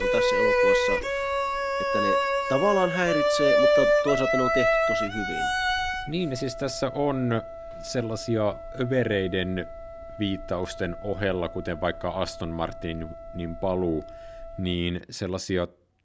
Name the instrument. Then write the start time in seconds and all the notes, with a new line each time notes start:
violin
0.00 B4
1.02 C#5
3.06 D5
4.07 E5
5.08 F#5
6.11 E5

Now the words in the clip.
on tässä elokuvassa, että ne tavallaan häiritsee, mutta toisaalta ne on tehty tosi hyvin. Niin, siis tässä on sellaisia övereiden viittausten ohella, kuten vaikka Aston Martinin paluu, niin sellaisia